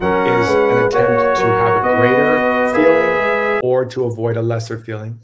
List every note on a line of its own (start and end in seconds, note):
0.00 0.45 F#3
0.00 0.91 C#4
0.00 0.47 A#4
0.00 0.91 F#5
0.46 0.91 G#3
0.46 0.92 B4
0.91 1.36 A#3
0.91 2.73 F#4
0.91 1.37 C#5
0.91 1.83 C#5
1.36 1.82 F#3
1.36 1.82 A#4
1.82 2.73 B3
1.82 3.61 B4
1.82 2.73 D#5
2.73 3.17 A#3
2.73 3.61 G#4
2.73 3.61 E5
3.17 3.61 G#3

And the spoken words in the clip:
is an attempt to have a greater feeling or to avoid a lesser feeling.